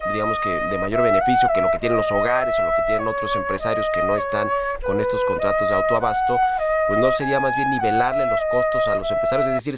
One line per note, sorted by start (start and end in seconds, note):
0.00 0.90 D#5
0.92 1.20 E5
1.20 1.48 F#5
1.48 1.78 E5
1.80 2.39 D#5
2.39 2.98 E5
2.98 3.58 C#5
3.59 4.17 D#5
4.17 4.77 C#5
4.82 5.38 B4
5.38 5.98 D#5
5.99 6.58 F#5
6.58 7.18 D#5
7.19 7.79 G#5
7.79 8.09 F#5
8.09 8.39 E5
8.39 8.99 D#5
9.01 9.59 E5